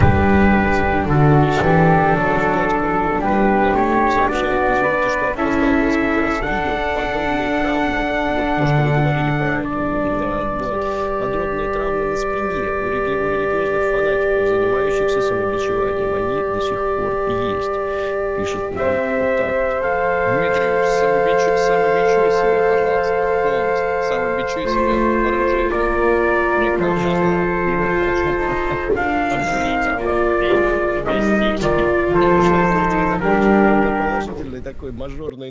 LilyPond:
<<
  \new Staff \with { instrumentName = "trumpet" } { \time 4/4 \tempo 4 = 56 b'4 a'2 b'8 cis''8 | d''4 e''4 fis''2~ | fis''4 d''2.~ | d''1~ |
d''4. e''4 f''4.~ | f''2. c''4 | d''4 c''2 f''4 | d''4 dis''8 d''8 c''4 ais'4 | }
  \new Staff \with { instrumentName = "flute" } { \time 4/4 g'4 fis'8 g'8 a'4 g'4 | fis'8 b'8 a'2.~ | a'4 b'2.~ | b'1~ |
b'4. c''2~ c''8~ | c''1 | ais'4 a'2 ais'4~ | ais'2 a'4 g'4 | }
  \new Staff \with { instrumentName = "viola" } { \time 4/4 d'1~ | d'4 e'4 d'2~ | d'2 g'2~ | g'1~ |
g'2~ g'8 a'4.~ | a'2. f'4~ | f'2.~ f'8 dis'8 | f'4 dis'8 f'4 dis'8 d'4 | }
  \new Staff \with { instrumentName = "double bass" } { \time 4/4 g4 d8 e8 fis4 g8 a8 | b4 cis'4 d'2 | d4 g2.~ | g1~ |
g4. c'4 f4.~ | f2. a4 | ais4 f4 f'8 dis'8 d'8 c'8 | ais8 gis8 g8 dis8 f4 g4 | }
>>